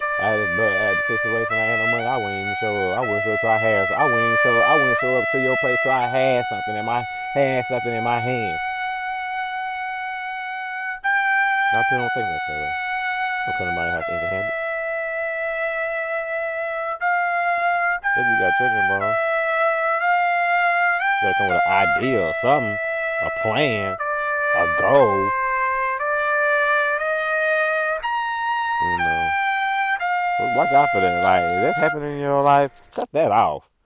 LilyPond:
\new Staff \with { instrumentName = "trumpet" } { \time 4/4 \tempo 4 = 60 d''4. e''8 fis''4 e''4 | d''4 e''4 fis''2~ | fis''2. g''4 | fis''2 e''2~ |
e''4 f''4 g''4 e''4 | f''4 g''8 f''8 e''2 | d''4 c''4 d''4 dis''4 | ais''4 g''4 f''2 | }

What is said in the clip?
I had this I had the situation. I had no money. I wouldn't even show up. I wouldn't show up till I had. I wouldn't show. I wouldn't show up to your place till I had something in my had something in my hand. A lot of people don't think like that way. Don't come to my house empty handed. Better you got children, bro. better come with an idea or something, a plan, a goal. You know. Watch out for that. Like, if that's happening in your life, cut that off.